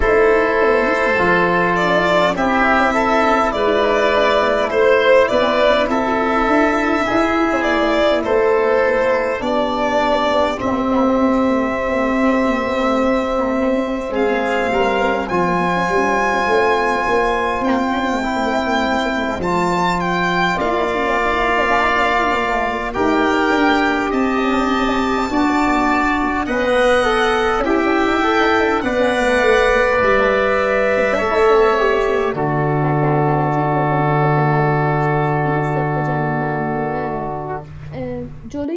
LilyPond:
<<
  \new Staff \with { instrumentName = "violin" } { \time 4/4 \tempo 4 = 51 c''4. d''8 e''4 d''4 | c''8 d''8 e''4. d''8 c''4 | d''4 e''2. | f''4 gis''2 g''4~ |
g''8 a''8 g''8 f''2 g''8~ | g''8 a''2 fis''4 g''8~ | g''8 fis''4 e''2 d''8~ | d''1 | }
  \new Staff \with { instrumentName = "oboe" } { \time 4/4 a'2 g'8 a'8 b'4 | c''8 b'8 a'4 gis'4 a'4 | g'1 | gis'8 ais'8 c''2.~ |
c''4. d''2 ais'8~ | ais'8 dis''4 d''4 dis''4 e''8~ | e''8 d''2 cis''4 a'8~ | a'1 | }
  \new Staff \with { instrumentName = "trombone" } { \time 4/4 e'4 f'4 e'2~ | e'1 | d'4 c'2.~ | c'4 f'2~ f'8 e'8~ |
e'8 f'2. g'8~ | g'4. fis'4 b'8 a'8 g'8 | a'8 b'2 a'8 g'8 fis'8~ | fis'1 | }
  \new Staff \with { instrumentName = "tuba" } { \time 4/4 a4 f4 c'4 gis4 | a8 b8 c'8 d'8 e'4 a4 | b4 c'2. | gis8 g8 f8 g8 a8 ais8 c'4~ |
c'8 f4 ais2 dis'8 | d'8 c'4 d'4 b4 e'8~ | e'8 b8 a8 g4 a4 d8~ | d1 | }
>>